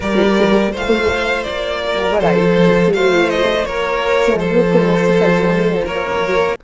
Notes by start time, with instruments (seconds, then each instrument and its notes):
0.00 cello G3, viola G4, violin A#4 D5
0.72 cello A3, viola F4, violin C5 F5
1.43 cello A#3, violin D5
1.86 violin A#4
2.19 cello F3, violin A4 C5
2.93 cello A3, violin C5 F5
3.29 violin D#5
3.64 cello A#3, violin A#4 C#5
4.34 cello F3, violin A4 C5
5.84 cello A#3, violin A#4 C#5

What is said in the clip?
C'est beaucoup trop lourd. Donc voilà, il faut, mm. si on veut commencer sa journée dans, de,